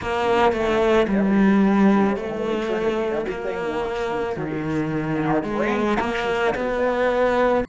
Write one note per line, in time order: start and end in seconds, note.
0.01 0.52 A#3
0.52 1.06 A3
1.07 2.16 G3
2.16 3.25 A3
3.28 4.36 A#3
4.36 5.43 D#3
5.43 5.98 G#3
6.00 6.54 A#3
6.55 7.64 B3